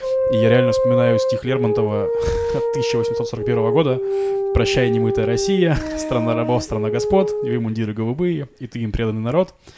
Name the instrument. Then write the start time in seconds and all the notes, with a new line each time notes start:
horn
0.00 C5
1.44 G#4
1.90 A#4
3.35 G#4
3.85 G4
5.71 D#4
6.68 G#4